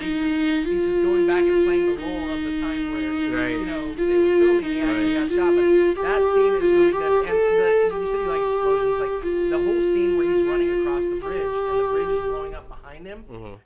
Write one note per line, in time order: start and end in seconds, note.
0.00 0.64 D#4
0.64 1.96 F4
1.98 3.95 D#4
3.98 4.62 F4
4.62 5.28 D#4
5.29 5.95 F4
5.96 6.60 G4
6.60 6.92 F4
6.92 7.25 G4
7.27 7.90 A4
7.90 9.22 G4
9.22 11.20 F4
11.21 12.53 G4